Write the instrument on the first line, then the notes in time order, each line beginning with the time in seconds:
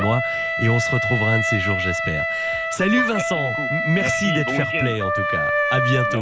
trumpet
0.00 E5
2.79 D5
3.13 E5
4.99 D5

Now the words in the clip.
mois. Et on se retrouvera un de ces jours, j'espère. Salut Vincent. Merci, Merci, d'être bon fair play en tout cas. À bientôt.